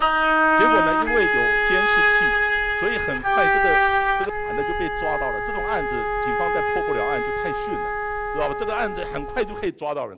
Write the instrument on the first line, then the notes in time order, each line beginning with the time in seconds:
oboe
0.00 D#4
1.05 G#4
3.23 G4
4.27 G#4